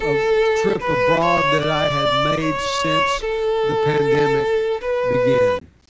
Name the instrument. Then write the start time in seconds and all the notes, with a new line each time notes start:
violin
0.00 A4
0.80 B4
1.21 C#5
1.59 D5
2.40 C#5
3.20 A4
4.81 B4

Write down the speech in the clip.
trip abroad that I had made since the pandemic began.